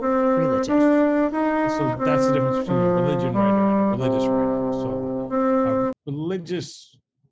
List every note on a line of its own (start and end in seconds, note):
0.00 0.66 C4
0.67 1.31 D4
1.31 1.97 D#4
1.98 2.63 C4
2.66 3.32 F3
3.32 3.97 G3
3.97 5.29 C3
5.29 5.93 C4